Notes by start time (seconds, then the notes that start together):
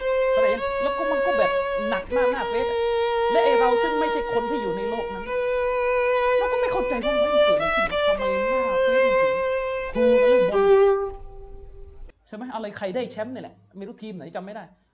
0.00 C5
0.58 C#5
2.10 B4
2.35 A#4
5.26 B4
7.02 D5
7.59 E5
7.90 D5
8.18 C5
9.95 B4
10.51 G4